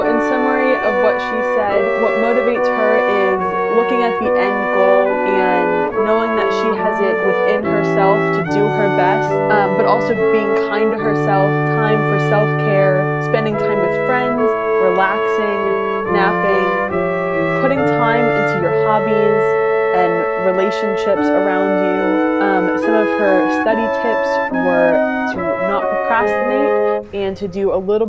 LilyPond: <<
  \new Staff \with { instrumentName = "trumpet" } { \time 4/4 \tempo 4 = 71 d''2 e''4 d''4 | cis''4 d''4 b'4 cis''4 | d''4 e''4 fis''4 e''4~ | e''4 d''2. |
e''4 cis''2 d''4 | e''4 f''4 e''2~ | e''4 fis''2 gis''4 | a''4 gis''8 fis''8 e''8 dis''4. | }
  \new Staff \with { instrumentName = "horn" } { \time 4/4 a'4 b'4 cis''4 b'4 | ais'4 b'4 fis'8 gis'8 a'4~ | a'4 g'4 fis'4 b'4 | a'1 |
b'4 a'2~ a'8 b'8 | cis''4 d''4 cis''2~ | cis''4 d''4 b'2 | cis''4 dis''4 cis''4 c''4 | }
  \new Staff \with { instrumentName = "trombone" } { \time 4/4 fis'2 g'4 fis'4~ | fis'2 d'4 e'4 | a8 b8 cis'4 d'2 | cis'4 fis'2. |
e'2. f'4 | g'4 a'2.~ | a'2. gis'8 fis'8 | e'4 dis'4 e'8 fis'8 gis'4 | }
  \new Staff \with { instrumentName = "tuba" } { \time 4/4 d'4 b4 ais4 b4 | fis4 b2 a8 g8 | fis4 e4 d4 g4 | a4 d2. |
gis4 a4. g8 f8 g8 | f8 e8 d4 a2~ | a4 d'4 dis'4 e'8 dis'8 | cis'4 c'4 cis'4 gis4 | }
>>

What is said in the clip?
in summary of what she said, what motivates her is looking at the end goal and knowing that she has it within herself to do her best, um, but also being kind to herself, time for self care, spending time with friends, relaxing, napping, putting time into your hobbies and relationships around you. Um, some of her study tips were to not procrastinate and to do a little